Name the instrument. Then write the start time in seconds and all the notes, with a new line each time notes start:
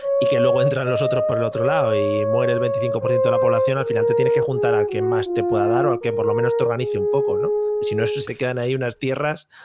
horn
0.00 C#5
0.77 D#5
1.51 C#5
3.00 C5
3.76 A#4
4.50 G#4
4.88 F#4
5.25 F4
6.01 A#4
6.77 G#4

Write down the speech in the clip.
y que luego entran los otros por el otro lado y muere el 25% de la población, al final te tienes que juntar al que más te pueda dar o al que por lo menos te organice un poco, ¿no? Si no, se quedan ahí unas tierras